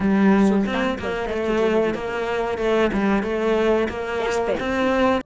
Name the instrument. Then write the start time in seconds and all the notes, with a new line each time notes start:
cello
0.00 G3
0.66 C4
0.98 A#3
1.29 A3
1.94 A#3
2.58 A3
2.93 G3
3.23 A3
3.89 A#3
4.59 C4